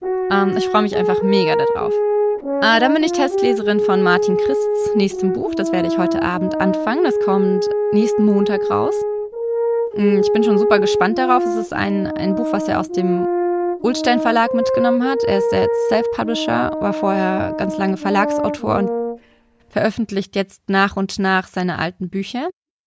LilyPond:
\new Staff \with { instrumentName = "horn" } { \time 4/4 \tempo 4 = 100 fis'4. gis'8 ais'4 gis'4 | cis'8 dis'8 f'8 g'8 gis'2~ | gis'8 fis'8 e'4. dis'4 gis'8~ | gis'2.~ gis'8 ais'8~ |
ais'8 gis'2 f'4 dis'8~ | dis'4. f'4. dis'4 | c''4 ais'2 dis'4~ | dis'2 d'4 ais4 | }